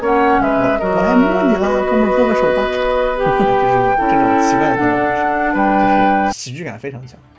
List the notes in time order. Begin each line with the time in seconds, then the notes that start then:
0.00 A#3 C#4 C#5 F#5
0.40 G#3 B4 E5
0.78 F#3 F#4 A#4 D#5
1.19 E5
1.60 B3 B4 D#5
3.16 G4 G5
3.97 C#4 E4 A4
4.75 D4 F#5
5.53 G3 B4 G5